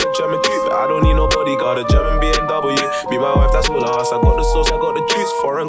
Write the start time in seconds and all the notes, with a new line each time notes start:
0.00 C5
1.81 D5
3.05 C5
3.66 A#4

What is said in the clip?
a German coupe. I don't need no bodyguard, a German BMW. Be my wife, that's all I ask. I got the sauce, I got the juice. Foreign